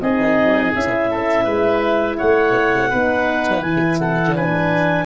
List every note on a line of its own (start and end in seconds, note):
0.00 0.73 C4
0.00 0.74 D#4
0.00 1.10 G#4
0.00 0.72 D#5
0.74 1.45 C#4
0.74 2.91 E4
0.74 2.18 E5
1.10 1.44 A4
1.44 2.18 G#3
1.44 2.16 B4
2.17 2.93 A3
2.17 2.89 C#5
2.17 3.61 F#5
2.89 3.61 B3
2.89 3.63 D#4
2.89 3.98 B4
3.61 5.05 E3
3.61 4.35 E4
3.61 3.98 G#5
3.99 4.35 A4
3.99 4.35 F#5
4.35 5.05 D4
4.35 5.05 B4
4.35 5.05 G#5